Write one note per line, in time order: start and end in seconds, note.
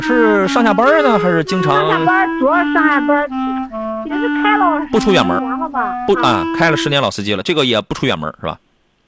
0.00 0.39 D#4
0.39 0.80 C#4
0.82 1.43 G#4
1.45 1.85 F#4
1.86 2.47 E4
2.47 3.27 D4
3.27 3.68 C4
3.69 4.07 A3
4.07 4.88 D4
4.88 5.69 C4
5.71 6.12 B3
6.12 6.93 E4